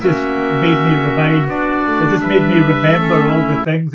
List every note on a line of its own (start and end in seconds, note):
0.00 1.46 A#3
0.00 1.48 C#4
0.00 2.22 F#4
0.00 1.47 E5
1.46 1.83 B3
1.46 2.94 D4
1.46 2.20 D5
1.86 2.19 A3
2.19 2.92 G3
2.19 2.92 B4
2.19 3.65 E5
2.92 3.65 A3
2.92 3.65 C#4
2.92 3.29 A4
3.29 3.65 E4